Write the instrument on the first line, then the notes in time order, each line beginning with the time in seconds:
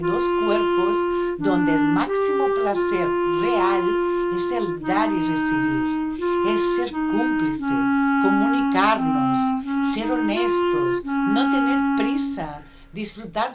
clarinet
0.00 F4
1.38 D4
2.06 G4
2.72 F4
4.80 D#4
6.18 F4
6.90 D#4
7.57 C#4
8.93 C4
9.62 C#4
9.98 D#4
10.33 F4
11.02 C#4